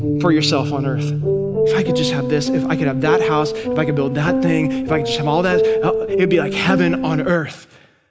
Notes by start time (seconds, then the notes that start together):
0.00 D3
1.23 G3
1.54 A3
1.85 B3
2.45 C4
3.04 A3
3.64 B3
4.26 C4
4.87 A#3
5.49 A3
6.08 G3
6.66 C4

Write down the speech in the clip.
for yourself on earth? if I could just have this, if I could have that house, if I could build that thing, if I could just have all that, uh, it'd be like heaven on earth.